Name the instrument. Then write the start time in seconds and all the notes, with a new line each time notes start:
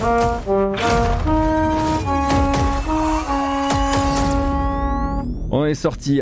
saxophone
0.00 A#3
0.43 G3
0.79 A#3
1.23 D#4
2.01 C#4
2.83 D#4
3.22 C#4